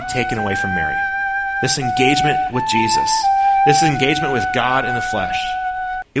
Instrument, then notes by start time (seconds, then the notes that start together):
flute
0.00 F#5
0.36 G5
1.79 F#5
2.53 A5
3.21 G5
3.91 F#5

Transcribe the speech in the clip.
taken away from Mary. This engagement with Jesus, this engagement with God in the flesh, it